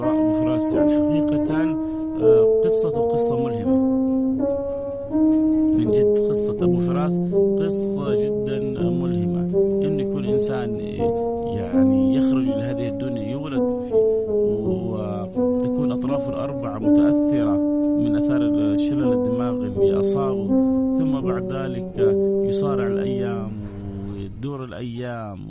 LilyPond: \new Staff \with { instrumentName = "tuba" } { \time 4/4 \tempo 4 = 82 dis'4 d'4 dis'4 a4 | ais4 c'4 cis'4 dis'4 | gis4 f4 g4 gis4 | f4 g4 gis4 ais4 |
c'4 cis'4. b8 a8 gis8 | fis4 b4 cis'4 d'4~ | d'2 b4 g4 | c'4 fis4 g2 | }